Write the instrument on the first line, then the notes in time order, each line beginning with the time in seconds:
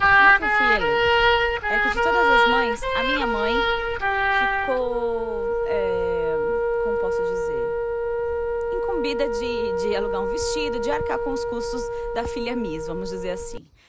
oboe
0.00 G4
0.41 G#4
0.79 A#4
1.62 G#4
1.95 A#4
2.81 C5
3.19 A#4
4.00 G4
4.80 A#4